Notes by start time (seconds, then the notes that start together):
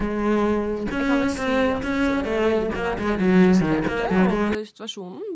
0.00 G#3
0.91 C#4
1.36 C4
1.82 C#4
2.24 A3
2.74 A#3
2.98 G#3
3.18 F#3
3.60 D#3
3.87 A#3
4.10 F#3
4.29 G#3